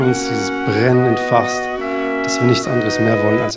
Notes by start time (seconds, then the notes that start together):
0.00 A#3 C#4 F#4 F#5
0.89 B3 D#5
1.76 A#3 C#4 E5
2.63 B3 D#4 D#5
3.09 E4 B4